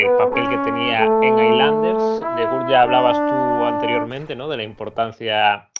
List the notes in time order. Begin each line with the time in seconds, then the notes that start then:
0.00 B3
0.34 C#4
0.96 A3
2.21 E4
2.84 D4